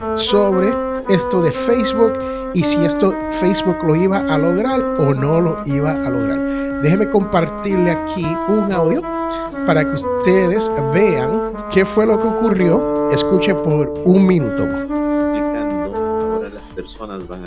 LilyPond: \new Staff \with { instrumentName = "bassoon" } { \time 4/4 \tempo 4 = 117 a8 b8 c'4 b4 c'4~ | c'4 d'4 dis'2 | cis'4 c'4 gis4 cis'4~ | cis'2 gis4 dis'4 |
e'4 e8 e'4 cis'4 b8~ | b8 a2 gis4 a8~ | a8 d2.~ d8 | cis'4 d'2 a4 | }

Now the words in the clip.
sobre esto de Facebook y si esto Facebook lo iba a lograr o no lo iba a lograr. Déjeme compartirle aquí un audio para que ustedes vean qué fue lo que ocurrió. Escuche por un minuto. Explicando, ahora las personas van